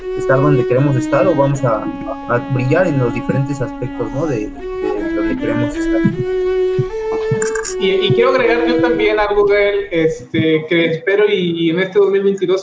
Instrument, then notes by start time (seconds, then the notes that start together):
viola
0.00 F#4
0.76 D#4
1.56 C#4
4.59 F#4
4.98 E4
5.38 D4
5.74 E4
6.12 F#4
6.89 A4
7.67 F#4
8.44 E4